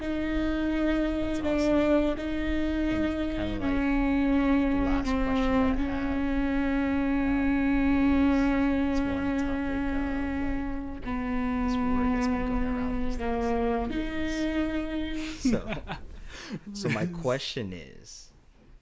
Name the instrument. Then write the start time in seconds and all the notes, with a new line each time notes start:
viola
0.00 D#4
1.43 D4
2.17 D#4
3.60 C#4
5.04 C4
5.77 C#4
11.04 B3
13.19 A#3
13.90 D#4